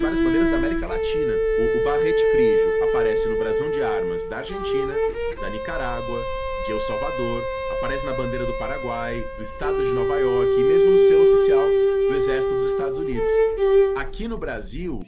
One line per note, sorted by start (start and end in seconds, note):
0.00 0.87 E4
0.88 4.48 A4
4.48 4.90 G4
4.90 5.12 A4
5.14 5.35 A#4
5.36 9.62 C5
9.62 13.12 G4
13.15 13.56 A4
13.56 14.00 G4